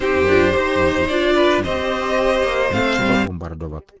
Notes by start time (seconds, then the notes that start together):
0.00 C4 D#4 G4 C5
0.27 D4 F4
0.51 D#4 G4 C5
1.07 D4 F4 D5
1.35 B4
1.63 C4 G4 C5 D#5
2.43 A#3
2.71 A3 C4 F5
2.99 G3